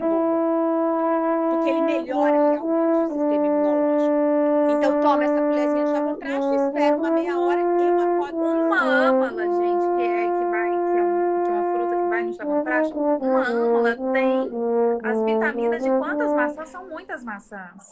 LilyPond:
\new Staff \with { instrumentName = "horn" } { \time 4/4 \tempo 4 = 116 e'1 | d'4 e'4 d'2~ | d'1 | cis'4 d'8 e'8 f'2 |
e'4 c'4 f'2~ | f'1 | d'8 dis'8 d'8 c'8 ais4 c'4 | ais4 a4 ais8 c'8 d'4 | }